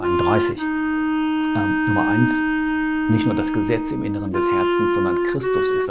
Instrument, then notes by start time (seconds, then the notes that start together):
clarinet
0.00 F4
0.55 D#4
4.31 F4
5.39 F#4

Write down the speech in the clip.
31. Ähm, Nummer eins, nicht nur das Gesetz im Inneren des Herzens, sondern Christus ist